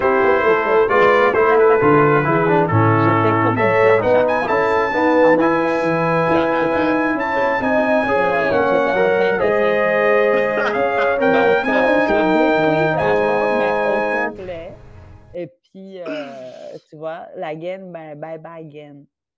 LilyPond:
<<
  \new Staff \with { instrumentName = "trumpet" } { \time 4/4 \tempo 4 = 134 c''2 d''4 c''8 b'8~ | b'2 a'2 | e''4 fis''8 gis''8 a''2 | gis''1 |
a''4 gis''2 fis''4~ | fis''4 dis''2. | f''4 g''4 gis''4 g''4~ | g''4 gis''2. | }
  \new Staff \with { instrumentName = "horn" } { \time 4/4 g'4 a'4 b'4 a'4~ | a'4 gis'4 e'2 | cis''4 b'4 a'4 b'4~ | b'1 |
cis''4 dis''4 cis''2~ | cis''4 c''2. | cis''2 c''4 ais'4~ | ais'4 c''2. | }
  \new Staff \with { instrumentName = "trombone" } { \time 4/4 e'2 f'4 e'4 | f'4 e'8 d'8 cis'2 | a'4 dis'4 e'4 b4 | e'1~ |
e'4 dis'4 gis'4 cis'4 | ais'4 gis'2.~ | gis'4 ais'4 dis'2~ | dis'1 | }
  \new Staff \with { instrumentName = "tuba" } { \time 4/4 c'8 b8 a4 gis4 a4 | d4 e4 a,2 | a4 b4 cis'4 dis'4 | e'4 e4 e'4 dis'4 |
cis'4 c'4 cis'4 ais4 | fis4 gis2. | cis'4 c'8 ais8 c'8 d'8 dis'4 | dis4 gis2. | }
>>